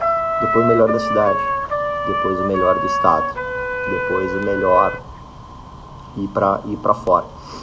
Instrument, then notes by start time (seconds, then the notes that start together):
trumpet
0.00 E5
0.86 D5
1.25 C#5
1.70 D5
2.53 C#5
3.35 B4